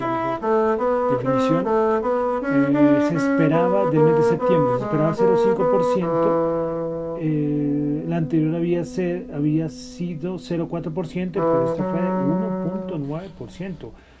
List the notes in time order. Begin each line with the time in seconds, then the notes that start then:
0.00 E4
0.41 A3
0.77 B3
1.24 C4
1.63 A3
2.01 B3
2.41 C#4
2.72 D4
3.12 C#4
3.50 B3
3.95 A#3
4.38 B3
4.79 G#3
5.16 A#3
5.57 B3
6.00 E3
7.21 B3
11.35 E3
11.77 F#3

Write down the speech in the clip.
la mejor definición. Eh, se esperaba del mes de septiembre, se esperaba 0,5% eh, la anterior había, ser, había sido 0,4% y pues esto fue de 1,9%.